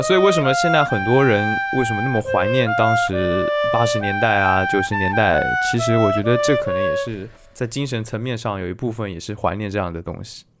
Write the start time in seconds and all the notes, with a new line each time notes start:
0.00 D#5
0.43 F5
0.88 G5
2.24 C5
2.65 F5
3.12 D5
4.00 G5
4.90 A5
5.12 G5
5.31 F#5
5.77 E5
6.23 D5
6.63 C#5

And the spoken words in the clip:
所以为什么现在很多人为什么那么怀念当时八十年代啊九十年代？其实我觉得这可能也是在精神层面上有一部分也是怀念这样的东西。